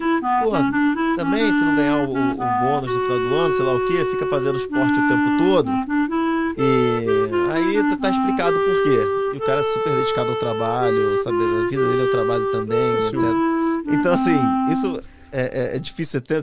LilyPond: \new Staff \with { instrumentName = "clarinet" } { \time 4/4 \tempo 4 = 128 e'8 b8 cis'8 d'8 e'8 cis'8 d'4~ | d'8 cis'8 b4 fis'2~ | fis'2 d'2 | c'8 d'8 e'4 a'4 g'8 f'8 |
e'8 d'8 c'4 g'2 | a'2. g'4 | f'4 g'2 a'4 | e'4. d'8 c'2 | }